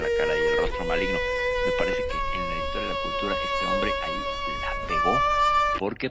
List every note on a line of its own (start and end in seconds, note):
0.00 0.70 A#4
0.70 2.09 B4
2.09 4.88 C#5
4.88 5.76 D5